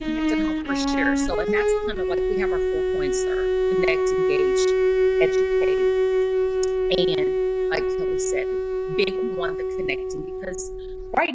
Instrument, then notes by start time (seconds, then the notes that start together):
viola
0.01 D#4
0.66 C#4
1.29 G#4
1.94 F#4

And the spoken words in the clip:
connect at home for sure. So, and that's kind of like we have our four points there connect, engage, educate, and like Kelli said, big one the connecting because right